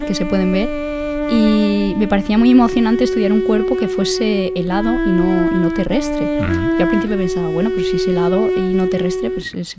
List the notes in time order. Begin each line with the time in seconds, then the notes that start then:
0.00 D4
2.34 F#4
4.68 E4
5.90 D4
6.48 E4
7.07 F#4